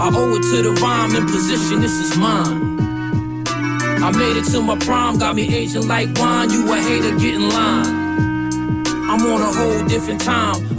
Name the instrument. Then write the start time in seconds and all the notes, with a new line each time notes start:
clarinet
0.00 F4
0.90 D#4
3.52 D4
6.16 D#4